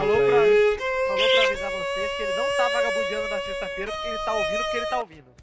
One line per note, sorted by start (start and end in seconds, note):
0.00 0.77 G#4
0.79 1.55 C5
1.55 3.86 C#5
3.86 5.02 D#5